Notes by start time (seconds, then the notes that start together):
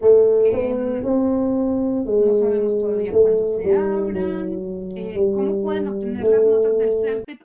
0.00 A3
0.52 B3
1.03 C4
2.05 G#3
3.12 A3
3.64 G3
4.12 F#3
5.14 G3
6.21 A3